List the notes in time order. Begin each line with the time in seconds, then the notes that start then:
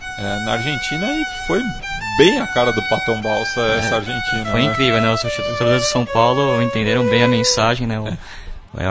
0.00 F#5
1.82 G5
2.00 A5
2.40 F#5
3.22 G5
4.05 F#5
4.44 E5
5.23 D5
6.06 C#5
6.84 B4